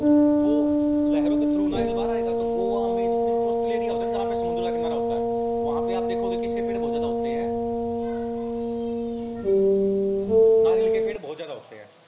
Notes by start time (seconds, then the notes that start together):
0.00 D4
1.75 A#3
9.43 G3
10.28 A3